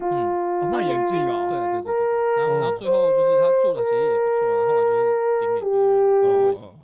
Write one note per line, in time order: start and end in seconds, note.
0.00 1.85 F4
1.85 2.79 A#4
2.84 3.76 C5
3.76 5.61 A#4
5.61 6.55 G4